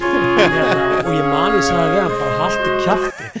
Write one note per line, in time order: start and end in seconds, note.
0.00 1.02 C#3
0.00 0.50 F4
0.00 1.02 G#4
0.00 0.52 C#5
0.50 1.02 F#4
0.50 1.02 D#5
1.02 2.06 C#4
1.02 2.57 G#4
1.02 2.08 C#5
1.02 2.06 F5
2.06 3.10 G#3
2.06 3.10 C5
2.06 3.10 D#5
2.59 3.10 F#4